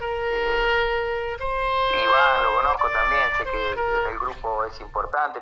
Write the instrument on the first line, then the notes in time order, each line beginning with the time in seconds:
oboe
0.00 A#4
1.39 C5
2.77 D5
3.45 C5
3.76 A#4